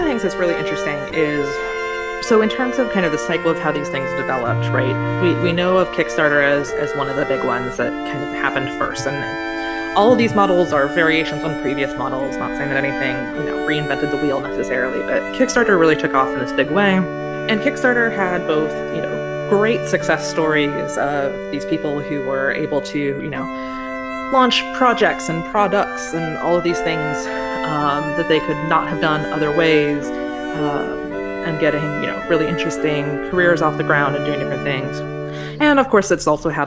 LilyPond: <<
  \new Staff \with { instrumentName = "violin" } { \time 4/4 \tempo 4 = 54 d''4 f''4 d''4 c''4 | ais'4 d''4 e''4 f''4 | g''4 fis''2 g''4 | fis''4 e''4. d''4.~ |
d''1~ | d''4 e''4 f''4 g''4 | a''2 g''4 fis''4 | e''2 d''2 | }
  \new Staff \with { instrumentName = "trumpet" } { \time 4/4 ais'4 c''4. ais'4 a'8 | f'4 ais'2 a'4~ | a'2. b'4 | fis'4 b'4 a'4 fis'4~ |
fis'2 a'4 b'4~ | b'4 c''2 d''8 e''8 | f''8 e''8 d''8 c''8 b'4 fis'4 | b'4 a'8 g'8 fis'2 | }
  \new Staff \with { instrumentName = "cello" } { \time 4/4 g'4 f'2. | d'4 f'4 g'4 f'4 | e'4 d'2.~ | d'2 cis'4 a4~ |
a2 d'4 g'4~ | g'1 | c'4 d'2.~ | d'4 cis'4 a2 | }
  \new Staff \with { instrumentName = "tuba" } { \time 4/4 g4 a4 ais4 f4 | ais,4 ais4 a8 g8 d'4 | cis'4 d'4 cis'4 b4 | a4 g4 a4 d4~ |
d2 fis4 g4~ | g4 c'2 b4 | a4 fis4 g8 a8 b8 a8 | g4 a4 d2 | }
>>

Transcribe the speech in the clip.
the things that's really interesting is so in terms of kind of the cycle of how these things developed, right? We we know of Kickstarter as as one of the big ones that kind of happened first, and all of these mm-hmm. models are variations on previous models. Not saying that anything you know reinvented the wheel necessarily, but Kickstarter really took off in this big way. And Kickstarter had both you know great success stories of these people who were able to you know launch projects and products and all of these things um, that they could not have done other ways um, and getting you know really interesting careers off the ground and doing different things. And of course it's also had